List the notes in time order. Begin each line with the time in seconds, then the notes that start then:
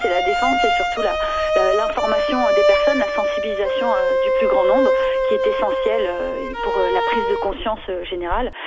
0.00 F5
0.96 D#5
1.97 D5
3.64 C5
6.53 A#4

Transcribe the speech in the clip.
c'est la défense et surtout l'information des personnes, la sensibilisation euh, du plus grand nombre qui est essentielle euh, pour euh, la prise de conscience générale.